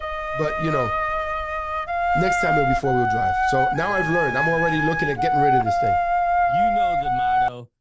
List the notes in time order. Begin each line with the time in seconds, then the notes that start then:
0.00 D#5
1.87 F5
2.83 F#5
3.74 G#5
5.16 F#5
5.64 F5
7.03 F#5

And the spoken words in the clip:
but you know, next time it'll be four wheel drive. So now I've learned. I'm already looking at getting rid of this thing. You know the motto: